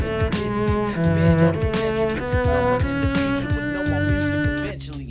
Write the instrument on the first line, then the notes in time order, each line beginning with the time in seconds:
cello
0.00 A3
0.32 G#3
0.95 E3
1.54 A3
2.18 B3
2.81 C#4
3.42 D4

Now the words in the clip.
is a distance spanned over centuries. Cause someone in the future would know my music eventually.